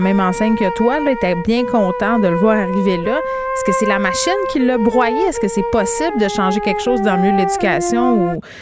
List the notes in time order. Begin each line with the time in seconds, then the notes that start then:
0.00 A#4
1.55 B4
3.03 C5
4.57 A#4
4.91 A4
5.33 A#4
6.08 G#4
6.85 G4
7.57 F4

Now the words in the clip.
même enseigne que toi, là, était bien content de le voir arriver là. Est-ce que c'est la machine qui l'a broyé? Est-ce que c'est possible de changer quelque chose dans le milieu de l'éducation ou